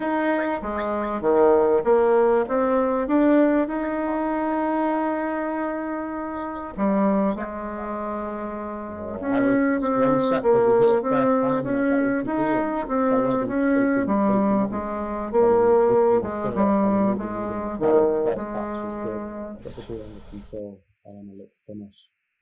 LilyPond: \new Staff \with { instrumentName = "bassoon" } { \time 4/4 \tempo 4 = 98 dis'4 gis4 dis4 ais4 | c'4 d'4 dis'2~ | dis'2. g4 | gis2. cis'4 |
c'4 ais4 c'4 cis'4 | dis'4 c'4 cis'4 g4 | gis4 ais4. gis8 g4 | gis4 dis4 gis2 | }